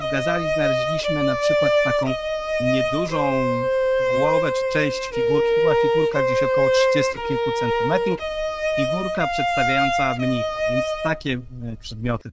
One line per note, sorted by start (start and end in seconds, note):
0.00 1.02 D#5
1.03 2.05 D5
2.06 3.08 D#5
3.09 5.11 C5
5.11 6.12 A#4
6.12 7.14 C5
7.16 8.17 A#4
8.19 9.19 D#5
9.19 10.18 F5
10.18 11.20 D#5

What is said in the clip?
w Gazali znaleźliśmy na przykład taką niedużą głowę czy część figurki. To była figurka gdzieś około 30 kilku centymetrów. Figurka przedstawiająca mnicha, więc takie e, przedmioty